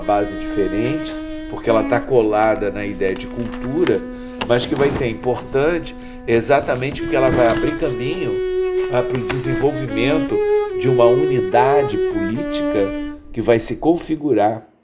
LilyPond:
\new Staff \with { instrumentName = "viola" } { \time 4/4 \tempo 4 = 146 dis'1 | cis'4 b2.~ | b1~ | b1~ |
b4 e'2 fis'4~ | fis'2. e'8 dis'8 | cis'4 gis'4 fis'2 | gis'4 fis'8 e'8 d'2 | }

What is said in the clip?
base diferente, porque ela está colada na ideia de cultura, mas que vai ser importante exatamente porque ela vai abrir caminho ah, para o desenvolvimento de uma unidade política que vai se configurar